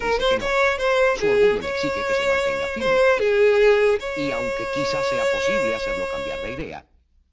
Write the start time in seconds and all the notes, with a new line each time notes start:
0.00 A#4
0.19 C5
0.40 C#5
0.77 C5
1.19 G#4
1.61 C#5
2.80 C5
3.19 G#4
3.99 C#5